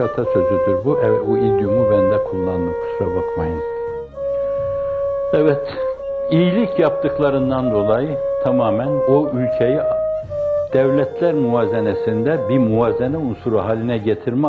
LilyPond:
\new Staff \with { instrumentName = "horn" } { \time 4/4 \tempo 4 = 146 d''8 c''4. b'4 g'4 | c''4. ais'2~ ais'8~ | ais'2 cis''2~ | cis''2 c''8 cis''4.~ |
cis''2~ cis''8 dis''4 cis''8~ | cis''4. c''4 d''16 dis''4~ dis''16~ | dis''4 d''4 c''4 ais'4~ | ais'2 c''4 ais'4 | }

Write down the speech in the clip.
atasözüdür bu. Evet, bu idiomu ben de kullandım. Kusura bakmayın. Evet, iyilik yaptıklarından dolayı tamamen o ülkeyi devletler muvazenesinde bir muvazene unsuru haline getirme